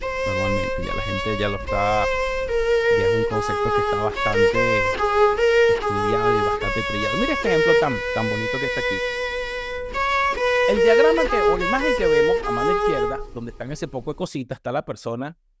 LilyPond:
\new Staff \with { instrumentName = "viola" } { \time 4/4 \tempo 4 = 145 c''2 cis''2 | c''2 ais'2 | gis'2 cis''8 ais'8 c''4 | gis'4 ais'4 gis'2 |
cis''2 ais'4 b'4~ | b'1 | cis''4 b'4 ais'4 b'16 gis'8. | cis''8 b'8 ais'4 gis'2 | }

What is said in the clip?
normalmente. Ya la gente ya lo está, ya es un concepto que está bastante estudiado y bastante trillado. Mira este ejemplo tan, tan bonito que está aquí. El diagrama que, o la imagen que vemos a mano izquierda, donde están ese poco de cositas, está la persona